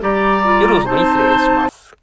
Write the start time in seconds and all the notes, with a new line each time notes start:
0.00 G3 G4 D5 A#5
0.43 F4
0.85 C4 D#4 C5 A5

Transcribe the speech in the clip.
夜遅くに失礼します。